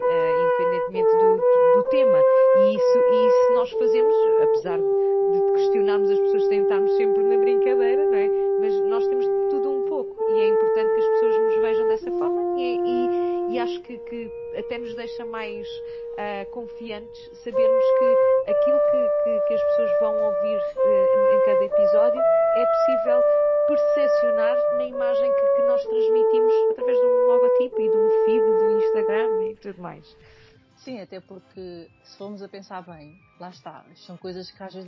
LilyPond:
\new Staff \with { instrumentName = "horn" } { \time 4/4 \tempo 4 = 65 b'4 a'8 b'8 c''4 b'4 | a'4 g'2.~ | g'2. a'4~ | a'4 f'2 ais'4~ |
ais'2. c''4 | d''2~ d''8 c''4 d''8 | e''4 d''2 cis''4 | a'4 b'4 a'2 | }